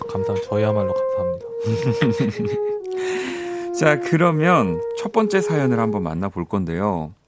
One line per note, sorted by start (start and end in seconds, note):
0.00 0.45 A#4
0.45 1.39 C5
1.40 2.32 A#4
2.32 2.79 G#4
2.80 3.25 F#4
3.25 4.19 F4
4.20 5.13 A#4
5.13 6.06 G#4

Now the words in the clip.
감사합니다. 저희야말로 감사합니다. 자, 그러면 첫 번째 사연을 한번 만나볼 건데요.